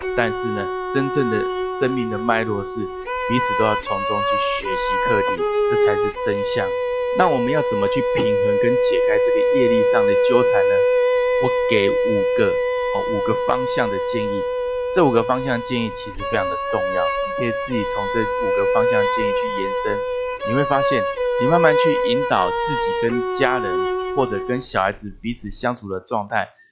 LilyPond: \new Staff \with { instrumentName = "violin" } { \time 4/4 \tempo 4 = 78 fis'1 | b'4 cis''4 b'4 gis'4 | b'1~ | b'1~ |
b'1~ | b'4 cis''2 b'4~ | b'2~ b'8 cis''4 b'8~ | b'4 ais'4 fis'2 | }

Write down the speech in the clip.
但是呢，真正的生命的脉络是彼此都要从中去学习课题，这才是真相。那我们要怎么去平衡跟解开这个业力上的纠缠呢？我给五个哦，五个方向的建议。这五个方向建议其实非常的重要，你可以自己从这五个方向建议去延伸，你会发现，你慢慢去引导自己跟家人或者跟小孩子彼此相处的状态，